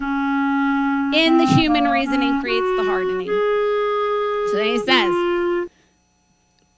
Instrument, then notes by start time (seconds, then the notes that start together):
clarinet
0.00 C#4
1.23 C4
1.64 A#3
2.02 C#4
2.45 F#4
3.24 G#4
4.86 F4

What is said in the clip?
in the human reasoning creates the hardening. So then he says,